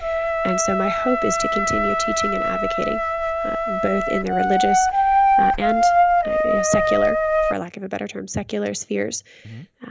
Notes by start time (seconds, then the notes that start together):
0.00 E5
4.25 F#5
4.91 G5
5.60 F5
6.22 D#5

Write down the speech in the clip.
And so my hope is to continue teaching and advocating, uh, both in the religious uh, and you know, secular for lack of a better term, secular spheres, mm-hmm.